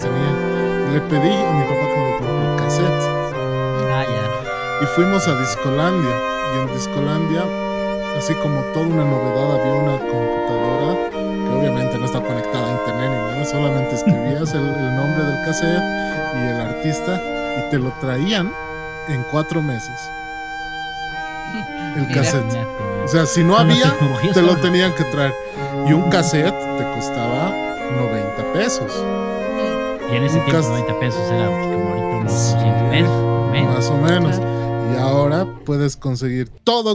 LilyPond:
<<
  \new Staff \with { instrumentName = "violin" } { \time 4/4 \tempo 4 = 54 g'4 c''4 d''4 dis''4 | f''4 dis''4 d''2 | c''4 ais'4 dis''4 f''4~ | f''4 g''2 f''4 |
g''1~ | g''4 gis''2 f''4~ | f''2 dis''4 cis''8 c''8~ | c''4 ais'2. | }
  \new Staff \with { instrumentName = "flute" } { \time 4/4 d'4 g'8 a'8 b'4 c''4 | d''4 c''4 ais'2 | gis'4 f'4 ais'4 c''4 | ais'1~ |
ais'1 | c''2. gis'4~ | gis'4 cis''4. c''8 ais'4~ | ais'8 a'8 f'2. | }
  \new Staff \with { instrumentName = "horn" } { \time 4/4 b4 c'4 f'4 g'4~ | g'1 | dis'4 d'4 dis'2 | d'4 dis'2~ dis'8 d'8 |
dis'1~ | dis'2. cis'4~ | cis'8 dis'8 cis'8 c'8 ais8 c'8 cis'8 dis'8 | f'4 cis'2. | }
  \new Staff \with { instrumentName = "double bass" } { \time 4/4 f4 dis4 d4 c4 | b4 c'4 g2 | gis4 ais8 gis8 g4 gis4 | ais4 dis8 f8 g8 dis8 ais4 |
dis2. dis'8 d'8 | c'8 ais8 gis2 cis4 | cis'8 c'8 ais8 gis8 g8 a8 ais4 | f4 ais,2. | }
>>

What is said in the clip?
tenía, y le pedí a mi papá que me lo compre el cassette. Ah, ya. Y fuimos Sí, a sí. Discolandia. Y en Discolandia, así como toda una novedad, había una computadora que obviamente no está conectada a internet ni nada, solamente escribías el, el nombre del cassette y el artista y te lo traían en cuatro meses. El Mira. cassette. Mira. O sea, si no Con había, te lo tenían que traer. Y un cassette te costaba 90 pesos. Mm, Y en ese un tiempo cas- 90 pesos eran como ahorita unos Sí, 200 pesos, por lo menos. Más o menos. claro. Y ahora puedes conseguir todo